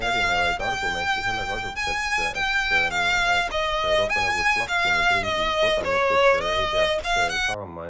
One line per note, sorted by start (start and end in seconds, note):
0.01 0.59 F5
0.59 1.75 G5
1.75 2.34 G#5
2.34 2.90 G5
2.90 3.48 F5
3.51 4.09 D#5
4.09 4.67 G#5
4.68 5.23 F5
5.23 5.81 D#5
5.84 6.41 C#5
6.41 6.99 D#5
7.04 7.29 F5
7.29 7.54 F#5